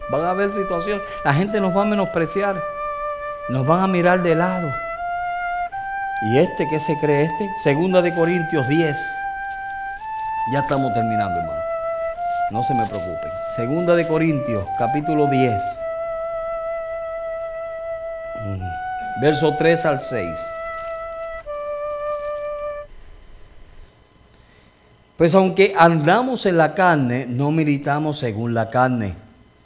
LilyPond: \new Staff \with { instrumentName = "flute" } { \time 4/4 \tempo 4 = 84 d''2 e''4 d''4~ | d''2 e''4 f''4 | g''4 a''2 g''4~ | g''2 a''4 f''4 |
e''4 f''8 g''8 e''2 | d''8 g''8 f''4 e''2~ | e''2 fis''2 | e''2 d''2 | }